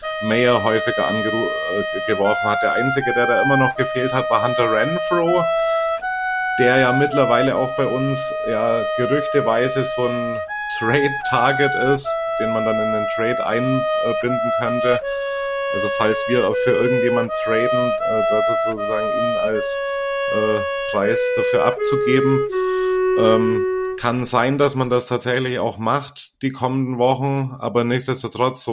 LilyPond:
\new Staff \with { instrumentName = "clarinet" } { \time 4/4 \tempo 4 = 80 dis''2. f''4 | g''4 dis''2 e''4 | fis''4. e''8 dis''2~ | dis''2 gis''4 fis''4 |
e''2 dis''4 e''8 dis''8 | cis''2 b'4 dis''4 | e''4 dis''4 cis''2 | b'4 gis'4 fis'2 | }